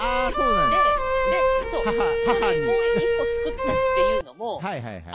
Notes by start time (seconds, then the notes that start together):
0.00 C5
0.33 D5
0.97 C5
1.63 A#4
3.57 C5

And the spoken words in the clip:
ああ、そうなんです。で、で、そう。母それ母にもう一個作ったっていうのも、 はいはいはい。